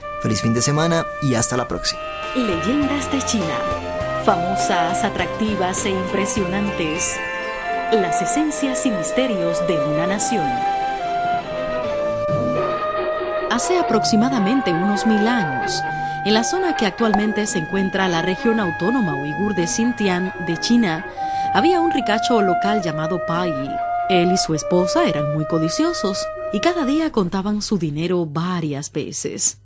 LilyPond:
\new Staff \with { instrumentName = "flute" } { \time 4/4 \tempo 4 = 71 d''2 dis''2 | d''8 dis''8 f''4 c''2~ | c''4 f''4 dis''4 d''4 | g''4 f''8 dis''8 d''4 dis''4 |
f''4 g''2. | gis''1~ | gis''4 g''4 f''4 dis''4 | f''4 d''4 dis''2 | }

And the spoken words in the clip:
Feliz fin de semana y hasta la próxima. Leyendas de China. Famosas, atractivas e impresionantes. Las esencias y misterios de una nación. Hace aproximadamente unos mil años, en la zona que actualmente se encuentra la región autónoma uigur de Xinjiang de China, había un ricacho local llamado Pai. Él y su esposa eran muy codiciosos y cada día contaban su dinero varias veces.